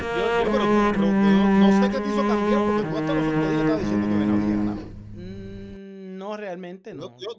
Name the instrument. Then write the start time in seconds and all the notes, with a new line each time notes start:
cello
0.00 A#3
0.46 G#3
0.95 G3
1.90 G#3
2.83 D#3
3.80 G#2